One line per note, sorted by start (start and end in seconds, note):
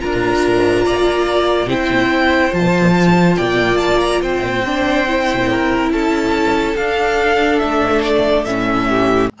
0.00 0.86 D4
0.00 1.69 F4
0.00 0.85 A#4
0.00 1.69 A#5
0.85 1.66 A#3
0.85 1.69 D5
1.66 2.51 C4
1.66 2.51 E4
1.66 3.37 C5
1.66 2.53 G5
2.51 3.37 F3
2.51 4.62 F4
2.51 3.36 A5
3.36 4.21 A#3
3.36 4.21 D5
3.36 3.77 G5
3.77 3.98 A5
4.00 4.21 A#5
4.21 5.90 C4
4.21 5.49 C5
4.21 5.91 G5
4.65 5.07 D4
5.07 6.76 E4
5.50 5.92 A#4
5.90 6.75 C#4
5.90 8.88 A4
5.90 6.76 A5
6.76 7.60 D4
6.76 8.46 D4
6.76 7.59 F5
7.59 8.46 A3
7.59 8.01 E5
8.02 8.45 D5
8.45 9.30 A2
8.45 9.30 C#4
8.45 9.29 E5
8.89 9.30 G4